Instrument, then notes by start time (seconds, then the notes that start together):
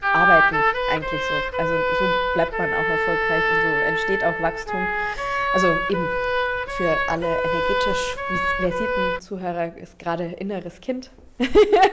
oboe
0.02 G4
0.52 A4
0.73 B4
1.01 C5
1.52 B4
2.51 A4
4.66 G#4
5.17 C#5
5.92 B4
6.66 C#5
7.20 B4
8.16 C#5
8.70 B4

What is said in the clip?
Arbeiten eigentlich so. Also so bleibt man auch erfolgreich und so entsteht auch Wachstum. Also eben für alle energetisch versierten Zuhörer ist gerade inneres Kind.